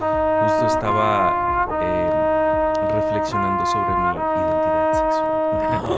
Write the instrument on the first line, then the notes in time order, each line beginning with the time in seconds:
trombone
0.00 D#4
0.84 F4
1.70 D#4
3.31 F4
4.16 D#4